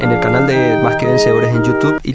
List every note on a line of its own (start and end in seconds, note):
0.00 0.50 F3
0.00 0.51 D4
0.00 0.50 G#4
0.00 0.50 F5
0.50 1.00 D#3
0.50 1.98 D#4
0.50 1.00 G4
0.50 1.01 G5
1.00 1.49 G#3
1.00 1.50 G#4
1.00 1.53 D#5
1.49 1.98 D#4
1.49 1.98 G4
1.49 1.98 A#4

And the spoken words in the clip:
en el canal de Más que Vencedores en YouTube y Eh.